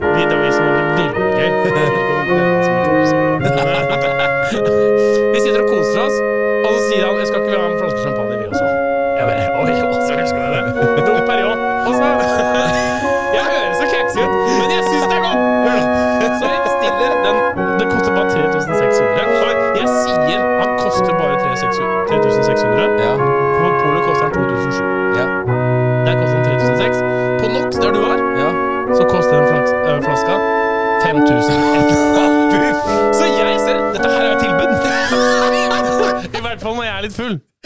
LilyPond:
<<
  \new Staff \with { instrumentName = "trumpet" } { \time 4/4 \tempo 4 = 53 ais'4 dis''2 f''4 | dis''2.~ dis''8 f''8~ | f''4. fis''4 gis''4.~ | gis''8 ais''4 gis''2 fis''8~ |
fis''8 e''4 dis''4 cis''4 b'8~ | b'8 cis''4 ais'4 b'4.~ | b'8 cis''4 d''4 a''4 fis''8~ | fis''4 e''4 fis''4 d''4 | }
  \new Staff \with { instrumentName = "horn" } { \time 4/4 f'4 ais'4 c''4 cis''4 | c''2.~ c''8 cis''8~ | cis''2~ cis''8 dis''4 cis''8 | b'8 ais'4 dis''4 cis''8 b'8 ais'8~ |
ais'8 b'8 cis''8 dis''8 b'4 ais'4 | gis'4. fis'2~ fis'8~ | fis'2~ fis'8 a'4.~ | a'4 b'4 cis''4 b'4 | }
  \new Staff \with { instrumentName = "trombone" } { \time 4/4 d'4 dis'8 f'8 fis'4 gis'4~ | gis'1~ | gis'4. fis'2 f'8~ | f'8 fis'2 f'4 cis'8~ |
cis'8 gis'4 fis'4.~ fis'16 e'16 dis'8~ | dis'8 f'4 cis'4 dis'4.~ | dis'8 cis'4 b4 e'4 d'8~ | d'2 cis'4 fis'4 | }
  \new Staff \with { instrumentName = "tuba" } { \time 4/4 gis4 fis4 f8 dis8 cis4 | gis2.~ gis8 cis'8~ | cis'8 b4 ais4 b4 cis'8~ | cis'8 fis4 b4 cis'4 fis8~ |
fis8 gis8 ais8 b4 fis4 gis8~ | gis8 cis4 fis4 b,4 b8~ | b8 ais4 b4 cis'4 d'8~ | d'4 gis4 ais4 b4 | }
>>